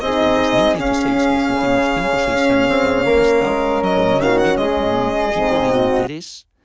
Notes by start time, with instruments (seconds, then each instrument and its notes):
0.00 bassoon C4, horn D#4, flute G#4, violin D#5
0.77 horn C#4, bassoon C#4, violin F5
1.54 bassoon C#3
2.30 bassoon C#4
2.68 bassoon C4
3.04 bassoon A#3, flute A#4
3.44 bassoon G#3
3.82 bassoon F#3, violin D#5
4.19 bassoon D#3, flute F#4, violin F5
4.37 violin F#5
4.56 bassoon G#3, flute G#4, violin D#5
5.34 bassoon G#2, horn C4
5.70 flute F#4